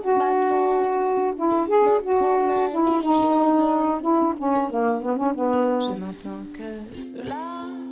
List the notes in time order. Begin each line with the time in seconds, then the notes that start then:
0.00 F#4
1.35 E4
1.67 G#4
2.02 F#4
2.70 E4
3.02 D#4
4.00 E4
4.37 C#4
4.69 A#3
5.02 B3
5.16 C#4
5.34 B3